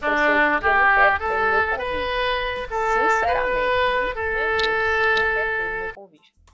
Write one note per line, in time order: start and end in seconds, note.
0.01 0.61 D4
0.61 1.19 G4
1.19 1.78 A4
1.78 2.67 B4
2.70 3.27 A4
3.27 4.15 B4
4.15 5.93 A4